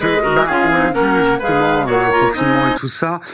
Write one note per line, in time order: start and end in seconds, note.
0.00 0.45 G#3
0.00 0.22 G#4
0.00 0.21 B4
0.00 0.47 D#5
0.22 0.46 F#4
0.22 0.45 A#4
0.45 0.71 C#4
0.45 0.72 F4
0.45 0.92 G#4
0.45 0.94 F5
0.71 0.94 C4
0.71 0.91 D#4
0.91 1.41 A#3
0.91 1.38 C#4
0.91 1.39 A#4
0.91 1.41 F#5
1.39 1.88 G#3
1.39 1.83 G#4
1.39 1.85 B4
1.39 1.89 F5
1.83 2.35 A#3
1.83 2.07 F#4
1.83 2.33 C#5
1.90 2.11 F#5
2.10 2.32 F4
2.10 2.35 A#5
2.32 2.78 C4
2.32 2.78 D#4
2.32 2.78 D#5
2.32 2.78 G#5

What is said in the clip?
ben, On l'a vu, justement, euh, confinement et tout ça.